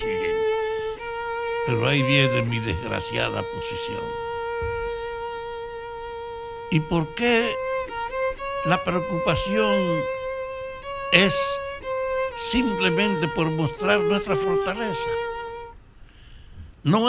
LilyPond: \new Staff \with { instrumentName = "violin" } { \time 4/4 \tempo 4 = 122 a'2 ais'2 | c''4 ais'2.~ | ais'1~ | ais'2. c''4 |
ais'8 c''8 cis''4 c''2~ | c''2 cis''2 | c''4 ais'2. | gis'4 g'4 ais'2 | }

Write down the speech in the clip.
sigue. Pero ahí viene mi desgraciada posición. ¿Y por qué la preocupación es simplemente por mostrar nuestra fortaleza? No